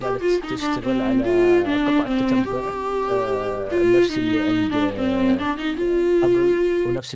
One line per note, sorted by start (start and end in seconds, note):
0.01 0.20 G4
0.20 0.41 F4
0.43 0.60 D#4
0.60 0.80 D4
0.82 1.23 C4
1.24 1.65 F4
1.65 2.05 D4
2.05 2.45 C4
2.45 3.68 G4
3.71 4.09 F4
4.09 4.70 D#4
4.70 4.91 D4
4.97 5.38 C4
5.38 5.57 D4
5.57 5.76 D#4
5.76 6.98 F4